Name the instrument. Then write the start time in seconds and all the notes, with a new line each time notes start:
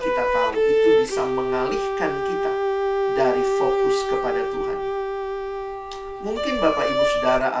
violin
0.00 B4
0.55 A4
1.10 G4
6.35 D5